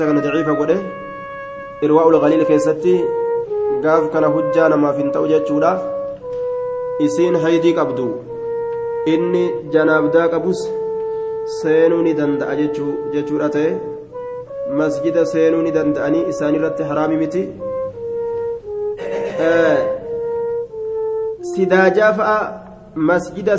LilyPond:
\new Staff \with { instrumentName = "horn" } { \time 4/4 \tempo 4 = 87 dis''4 cis''2 c''4 | ais'4 gis'8 ais'8 c''4 cis''4~ | cis''4 b'2. | ais'2 b'4 a'4~ |
a'1~ | a'8 b'8 cis''2.~ | cis''4. c''8 ais'4 gis'8 ais'8 | c''4 ais'4 a'4 f'4 | }